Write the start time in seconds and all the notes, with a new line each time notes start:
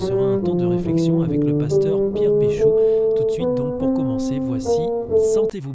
0.00 G3
0.42 F3
0.85 E3
1.26 D3
1.70 G3
2.13 G#3
2.58 A3
3.39 B3
3.79 C4
4.65 A#3
5.09 A3